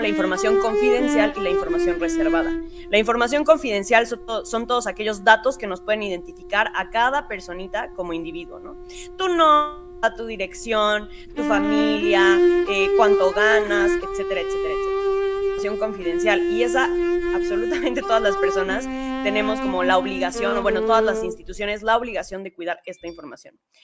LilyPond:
\new Staff \with { instrumentName = "viola" } { \time 4/4 \tempo 4 = 90 dis'8 g'8 gis'8 d'8 g'8 f'8 e'4 | f'1~ | f'1~ | f'1~ |
f'4 d'4 f'4 g'4 | gis'8 f'8 g'2. | f'2. g'4 | c'2~ c'8 ais8 a4 | }